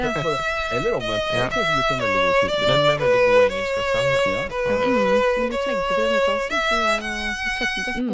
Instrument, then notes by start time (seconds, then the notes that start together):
violin
0.02 E5
0.99 D#5
1.50 E5
1.99 C#5
2.48 D5
2.99 B4
3.49 C#5
4.50 B4
5.51 C#5
6.50 E5
7.00 F#5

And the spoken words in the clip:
Ja. På det. Eller omvendt. Så Ja. har du kanskje blitt en veldig god skuespiller. Men med veldig god engelsk aksent. Ja. ja, ja. Ja, det er. Men du trengte jo ikke den utdannelsen, for du er jo født til Mm.